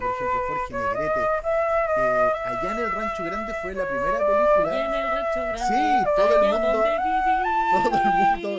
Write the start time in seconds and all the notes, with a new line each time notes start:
0.00 B4
0.71 C#5
0.94 D#5
1.43 E5
1.87 D#5
2.33 E5
3.74 C#5
4.18 D5
4.64 E5
5.58 F#5
6.05 D5
6.51 E5
6.97 F#5
7.43 A5
7.90 G5